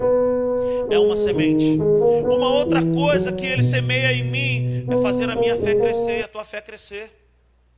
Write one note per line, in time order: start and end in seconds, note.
0.00 0.88 B3
0.88 1.32 G#3
1.34 1.78 D#3
1.78 2.00 G#3
2.00 2.22 A#3
2.23 2.65 B3
2.65 3.09 E3
3.12 3.55 F#3
3.55 4.88 B2
4.88 5.32 B3
5.35 5.57 A#3
5.60 5.79 G#3
5.79 6.23 A#3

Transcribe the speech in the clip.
É uma semente. Uma outra coisa que ele semeia em mim é fazer a minha fé crescer e a tua fé crescer.